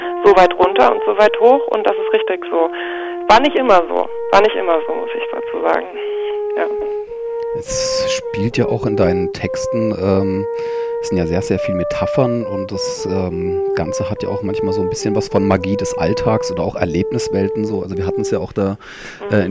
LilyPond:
\new Staff \with { instrumentName = "horn" } { \time 4/4 \tempo 4 = 104 f'4 g'8 a'8 ais'4 a'4 | f'2. ais'4~ | ais'2~ ais'16 gis'4.~ gis'16~ | gis'16 ais'4 c''4 ais'8 gis'8 g'8.~ |
g'16 c''4 ais'2~ ais'8. | d''4. c''8 b'8 a'8 g'4 | c''8 b'8 a'4 g'8 a'8 b'4~ | b'4 a'2 g'4 | }